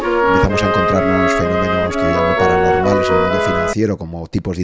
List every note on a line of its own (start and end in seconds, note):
0.00 0.47 A#3
0.00 0.22 F4
0.00 0.48 A#4
0.00 0.47 C#5
0.22 0.45 C#4
0.47 0.92 G#3
0.47 2.35 G#4
0.47 0.95 C5
0.47 0.94 D#5
0.92 1.39 C#4
0.92 1.43 C#5
0.92 1.41 E5
1.41 1.88 G#3
1.41 1.89 C5
1.41 1.88 D#5
1.88 2.11 C#4
1.88 2.82 C#5
1.88 2.38 E5
2.13 2.36 B3
2.35 2.81 A#3
2.35 3.29 F#4
2.35 2.83 F#5
2.81 3.05 B3
2.81 3.73 B4
2.81 3.30 D#5
3.07 3.28 A#3
3.28 3.73 G#3
3.28 3.73 G#4
3.28 3.73 E5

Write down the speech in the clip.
Empezamos a encontrarnos fenómenos que yo llamo paranormales en el mundo financiero, como tipos de